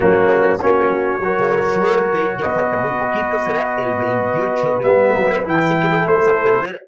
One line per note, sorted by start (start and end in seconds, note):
0.00 0.61 F#3
0.00 0.58 A#3
0.00 0.60 C#4
0.00 0.59 F#4
0.60 1.19 A#3
0.60 1.21 C#4
0.60 1.22 F#4
0.60 2.41 C#5
1.19 2.40 F#3
1.19 4.82 F#4
1.19 2.39 A#4
2.39 4.83 B3
2.39 6.02 B4
2.39 4.83 D#5
4.82 5.13 G3
4.82 5.43 B3
4.82 5.43 E5
5.16 5.46 F#3
5.44 6.06 E3
5.44 6.65 E4
5.44 6.07 G5
6.05 6.66 A3
6.05 6.66 A4
6.05 6.66 C5